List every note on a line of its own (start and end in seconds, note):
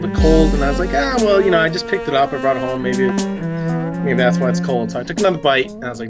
0.00 0.56 G3
0.57 0.83 C4
0.83 1.11 A#3
1.12 1.68 A3
1.68 2.23 A#3
2.23 2.79 C4
2.80 3.36 G3
3.39 3.92 E3
3.92 5.04 F3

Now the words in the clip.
bit cold." And I was like, "Ah, well, you know, I just picked it up. I brought it home. Maybe it, maybe that's why it's cold." So I took another bite, and I was like,